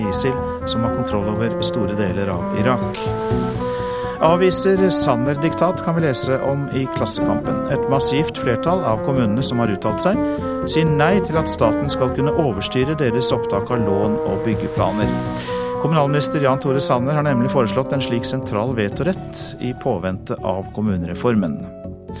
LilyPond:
\new Staff \with { instrumentName = "bassoon" } { \time 4/4 \tempo 4 = 101 b4 c'4 f2 | g4 a4 b4 c'4 | d'4 e'4 f'4. e'8 | d'8 c'8 ais4 c'4 f4 |
f'8 e'8 d'8 c'8 ais4 dis'8 d'8 | c'8 ais8 gis4 ais4 dis4~ | dis4 dis'4 b4 c'4 | f4 g4 c2 | }